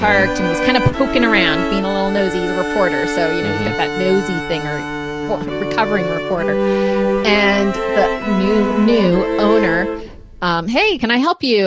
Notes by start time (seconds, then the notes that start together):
0.00 B3 D4 B4 G5
0.92 C#4 E4 A4 E5
1.81 D4 F#5
3.69 D3
5.48 F#4 D5
6.36 G3 G4 B4
7.27 C4 E5
7.73 A4
8.20 G#3 B3 B4
8.88 D5
9.09 A3 E4 A4 C5